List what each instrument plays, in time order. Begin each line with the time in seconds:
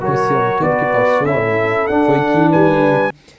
0.00 tuba F#3, trombone F#4, horn A#4, trumpet C#5
0.60 tuba B3, horn B4, trumpet D5
1.25 tuba C#4, trombone E4, horn A4, trumpet E5
1.86 trombone D4, tuba D4, trumpet F#5
2.49 tuba G3, horn B4, trumpet G#5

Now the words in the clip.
com esse ano todo que passou, amigo, foi que